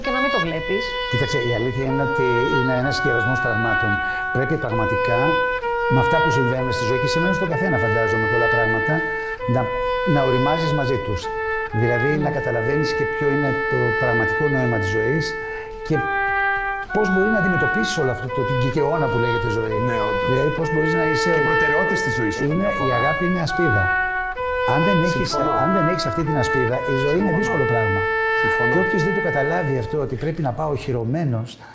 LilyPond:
\new Staff \with { instrumentName = "oboe" } { \time 4/4 \tempo 4 = 64 cis''8 b'4. ais'4 fis'4~ | fis'4 b'4 ais'4 b'4 | a'2 b'2 | a'8 gis'8 a'2.~ |
a'4 g'4 fis'4. b'8 | ais'4 b'4 a'2 | cis''4 fis'4 b'4 e'4 | a'8 b'8 a'2. | }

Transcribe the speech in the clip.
και να μην το βλέπεις. Κοίταξε, η αλήθεια είναι ότι είναι ένας συγκερασμό πραγμάτων. Πρέπει πραγματικά με αυτά που συμβαίνουν στη ζωή και συμβαίνουν στον καθένα, φαντάζομαι, πολλά πράγματα, να, να οριμάζεις μαζί τους. Δηλαδή να καταλαβαίνεις και ποιο είναι το πραγματικό νόημα της ζωής και πώς μπορεί να αντιμετωπίσεις όλο αυτό το την κικαιώνα που λέγεται ζωή. Ναι, όντως. Δηλαδή πώς μπορείς να είσαι. και προτεραιότητες τη ζωή σου. καμιά είναι, η φορά. αγάπη είναι ασπίδα. Αν δεν έχεις, Συμφωνώ. αν δεν έχεις αυτή την ασπίδα, η ζωή είναι δύσκολο πράγμα. Συμφωνώ. Και όποιος δεν το καταλάβει αυτό, ότι πρέπει να πάω χειρωμένος